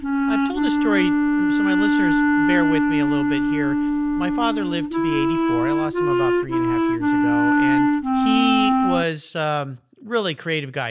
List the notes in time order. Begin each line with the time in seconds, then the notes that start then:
0.00 C#4
0.53 D4
4.90 E4
5.92 F4
6.48 E4
6.98 D4
8.01 C4